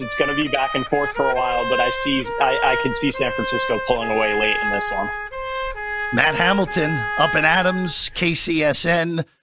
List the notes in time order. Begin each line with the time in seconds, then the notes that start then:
0.00 D5
0.45 D#5
0.91 G#4
1.14 A#4
1.35 C5
2.24 A#4
3.13 C5
3.99 G#4
5.31 C5
5.75 G#4
6.21 A#4
6.66 G#4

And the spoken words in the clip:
It's going to be back and forth for a while, but I see I, I can see San Francisco pulling away late in this one. Matt Hamilton Up and Adams, KCSN.